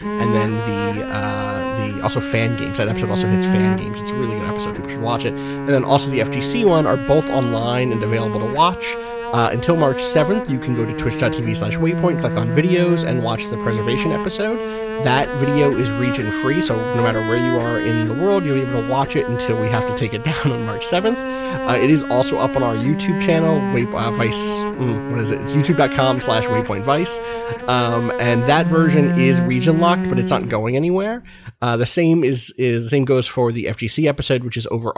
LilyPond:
\new Staff \with { instrumentName = "cello" } { \time 4/4 \tempo 4 = 63 gis8 ais8 c'4 cis'4 fis4 | gis4 cis2 cis'4 | gis4 ais4 b4 dis4 | e2 gis4 a4 |
b8 cis'8 dis'8 b8 e'8 dis'8 cis'4 | b4 ais4 c'4 cis'4 | g4 gis4 cis4 cis'8 b8 | ais4 b4 f4 fis4 | }